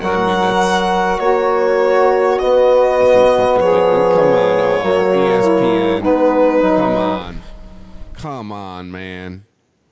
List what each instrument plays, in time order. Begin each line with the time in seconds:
0.00 bassoon F#3, trombone F#4, saxophone A#4, violin F#5
1.19 bassoon A#3, saxophone F#4, violin C#5
2.39 trombone B3, bassoon B3, violin D#5
3.60 bassoon F3, saxophone G#4, violin C#5
4.80 bassoon F#3, trombone A#3, saxophone F#4
5.41 saxophone E4
5.99 bassoon G#3, trombone B3, saxophone D#4, violin B4
6.60 bassoon F#3, trombone D#4